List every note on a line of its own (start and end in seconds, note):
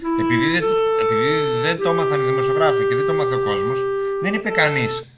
0.00 0.58 E4
0.58 1.77 A4
1.77 4.44 G4
4.44 5.03 A4